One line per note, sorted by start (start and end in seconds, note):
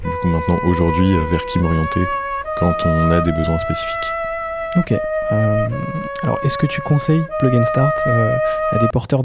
0.03 1.62 B4
1.62 2.43 C#5
2.43 3.24 D#5
3.24 4.86 E5
4.88 5.69 D#5
5.70 7.29 C#5
7.29 8.90 D#5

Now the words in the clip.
du coup maintenant aujourd'hui euh, vers qui m'orienter quand on a des besoins spécifiques. Ok. alors, est-ce que tu conseilles Plug and Start à des porteurs